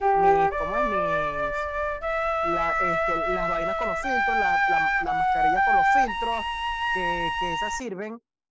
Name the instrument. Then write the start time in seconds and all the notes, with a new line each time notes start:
flute
0.00 G4
0.50 D5
2.01 E5
4.03 G5
5.05 F#5
5.55 G5
6.06 A#5